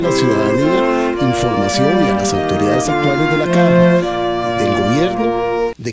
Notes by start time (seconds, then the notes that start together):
0.00 C3 E4 G4 C5
0.58 A3 C4 F4
1.14 A#3 D5
1.71 G3 G4
2.30 D#3 D#5
2.85 D3 F4 F5
3.15 D#3
3.44 F3 A3 C5
4.01 A#2 A#3 D5
5.17 A#4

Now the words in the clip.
la ciudadanía información y a las autoridades actuales de la caja, del gobierno, de